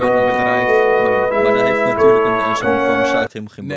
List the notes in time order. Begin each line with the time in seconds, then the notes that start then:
0.00 B3 F#4 B4 D#5
0.66 A3
1.30 G#3 E4 E5
1.97 A3 A4 C#5
2.61 A#3 C#4 C#5 F#5